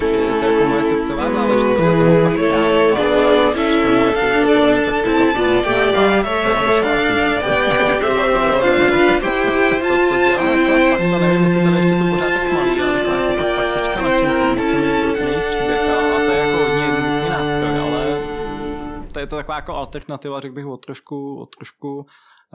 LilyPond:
<<
  \new Staff \with { instrumentName = "violin" } { \time 4/4 \tempo 4 = 101 a'2 b'2 | cis''4 d''4 e''4 f''8 d''8 | a''4. g''8 f''8 e''4 f''8~ | f''8 g''4 e''4 f''4 g''8~ |
g''8 a''4 g''4 a''4.~ | a''2~ a''8 g''4.~ | g''8 a''4 fis''2~ fis''8~ | fis''1 | }
  \new Staff \with { instrumentName = "violin" } { \time 4/4 e'2~ e'8 fis'8 gis'4 | a'4 gis'4 a'2~ | a'4 d''4. cis''4 d''8~ | d''4. c''4. b'8 c''8~ |
c''1~ | c''4. d''2 c''8 | ais'8 a'2.~ a'8~ | a'1 | }
  \new Staff \with { instrumentName = "viola" } { \time 4/4 cis'2 b4 e'4~ | e'4 d'4 e'4 d'4~ | d'8 e'8 f'8 g'4 a'4.~ | a'8 g'2 f'4 g'8~ |
g'8 f'4 e'4 f'4.~ | f'2.~ f'8 e'8~ | e'4. d'2~ d'8~ | d'1 | }
  \new Staff \with { instrumentName = "cello" } { \time 4/4 a2 gis4 e4 | a4 b4 cis'4 d'4~ | d'8 c'8 b8 a8 g8 a4 d'8~ | d'8 b4 c'4 d'4 e'8~ |
e'8 f'4 c'4 f4.~ | f8 f'8 e'8 d'8 c'8 ais4 c'8~ | c'8 cis'4 d'2 d8~ | d1 | }
>>